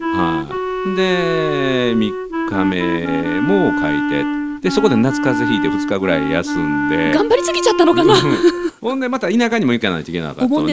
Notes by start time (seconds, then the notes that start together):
0.00 E4
0.48 F#4
2.30 E4
2.50 D4
2.77 E4
3.01 C#4
3.22 D4
4.60 C#4
5.04 D4
5.97 C#4
6.42 D4
7.32 F4